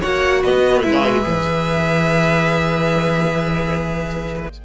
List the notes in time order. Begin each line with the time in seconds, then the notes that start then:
0.00 A#3 F#4 C#5 F#5
0.43 B3 B4 D#5
0.81 G#3 E4 E5
1.03 F#4
1.22 E3 G#4